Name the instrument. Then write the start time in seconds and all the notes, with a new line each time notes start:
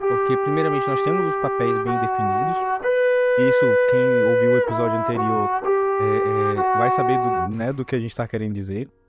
trombone
0.00 G4
1.86 F#4
2.83 B4
4.67 E4
5.16 F#4
5.64 G4
6.56 F#4